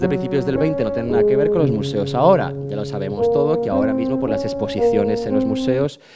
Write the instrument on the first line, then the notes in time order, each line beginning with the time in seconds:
tuba
0.00 F#3
0.55 C#4
1.08 G#3
1.58 C#3
3.17 A#3
3.71 C4
4.26 C#4
4.77 A#3
5.30 C4